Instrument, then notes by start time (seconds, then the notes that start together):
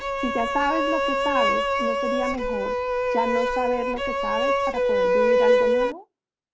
violin
0.00 C#5
2.37 B4
3.97 C#5
4.73 B4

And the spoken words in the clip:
Si ya sabes lo que sabes, ¿no sería mejor ya no saber lo que sabes para poder vivir algo nuevo?